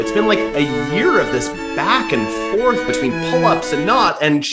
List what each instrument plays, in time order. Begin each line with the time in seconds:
0.00 cello A3, viola E4, violin A4 C#5
0.51 cello D3, viola D4, violin F#5
1.05 cello D4
1.53 cello C#4, viola E4, violin A5
2.07 cello A3, violin C#5
2.57 cello B3, viola D#4, violin B4 F#5
3.09 cello E3, viola E4, violin G#5
3.59 cello B3, viola D#4, violin F#5
3.86 violin G#5